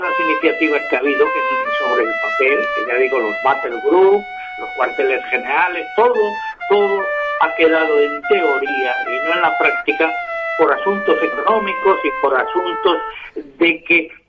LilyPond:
\new Staff \with { instrumentName = "trumpet" } { \time 4/4 \tempo 4 = 146 c''4 e''4. d''8 c''4 | d''4 e''4 d''4 e''4~ | e''4 fis''2.~ | fis''2. a''4 |
f''8 e''8 d''4 e''2 | f''4 g''4 e''4 f''4 | g''8 f''8 e''4 d''2 | c''2 a'2 | }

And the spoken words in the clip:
las iniciativas que ha habido que sobre el papel, que ya digo, los battle group, los cuarteles generales, todo, todo ha quedado en teoría y no en la práctica por asuntos económicos y por asuntos de que